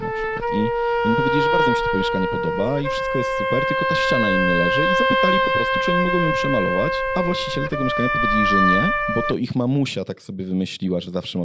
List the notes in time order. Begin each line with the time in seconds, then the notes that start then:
0.00 A4
0.41 A#4
2.83 C5
7.71 D5